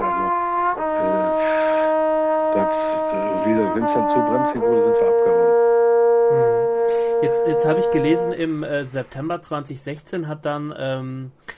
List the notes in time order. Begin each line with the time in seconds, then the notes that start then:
0.00 F4
0.77 D#4
3.79 D4
4.57 A#3